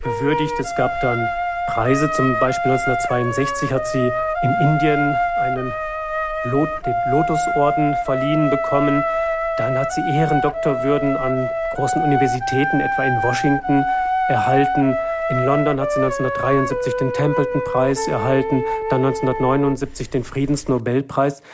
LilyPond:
\new Staff \with { instrumentName = "flute" } { \time 4/4 \tempo 4 = 97 ais'4 f''2 dis''4 | f''4 cis''4 dis''4 f''4~ | f''4 dis''2 f''4~ | f''4 e''2. |
fis''4 e''2 fis''4 | g''2 fis''2 | e''4. d''8 cis''4 b'4~ | b'4 a'2. | }